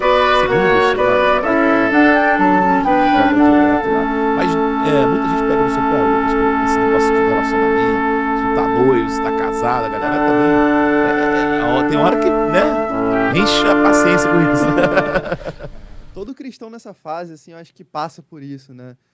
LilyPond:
<<
  \new Staff \with { instrumentName = "flute" } { \time 4/4 \tempo 4 = 126 d''4 fis''4 d''4 e''4 | fis''8 g''8 a''4 g''4 fis''4 | e''1~ | e''1~ |
e''1~ | e''4 fis''2.~ | fis''4 e''2. | d''1 | }
  \new Staff \with { instrumentName = "oboe" } { \time 4/4 b'4 cis''4 b'4 a'4~ | a'2 b'4 a'4~ | a'1~ | a'1~ |
a'1~ | a'1~ | a'2.~ a'8 g'8 | f'1 | }
  \new Staff \with { instrumentName = "clarinet" } { \time 4/4 fis'2. e'4 | d'4. cis'8 d'2 | cis'1~ | cis'1~ |
cis'1~ | cis'4 d'2.~ | d'2. cis'4 | d'1 | }
  \new Staff \with { instrumentName = "bassoon" } { \time 4/4 b4 ais4 b4 cis'4 | d'4 fis4 b8 cis'8 d'4 | a1~ | a1~ |
a1~ | a4 d2.~ | d4 a2 a,4 | d1 | }
>>